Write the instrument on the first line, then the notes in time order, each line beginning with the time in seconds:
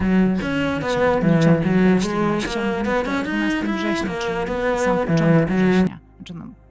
cello
0.00 F#3
0.41 C#4
0.81 B3
1.22 E3
1.63 F#3
2.02 G#3
2.46 A#3
2.85 B3
3.05 C#4
3.24 D#4
3.65 E4
4.06 A#3
4.47 B3
5.07 E3
5.48 F#3